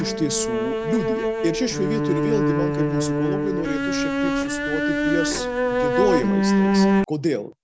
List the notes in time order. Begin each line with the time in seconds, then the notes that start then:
0.00 A3
1.71 D3
3.64 C#4
4.46 D4
5.37 B3
6.21 G3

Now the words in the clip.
iš tiesų liūdija. Ir čia šioje vietoje ir vėlgi man kaip muzikologui norėtų šiek tiek sustoti ties gėdojimais tais. Kodėl?